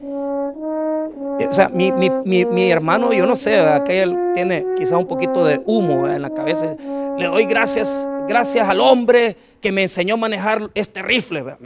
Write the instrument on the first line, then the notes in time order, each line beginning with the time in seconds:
horn
0.00 C#4
0.53 D#4
1.14 C#4
1.68 C4
2.25 A#3
2.83 C4
3.39 C#4
3.96 F4
4.52 F#4
5.05 C4
5.64 F4
6.22 D#4
6.76 C#4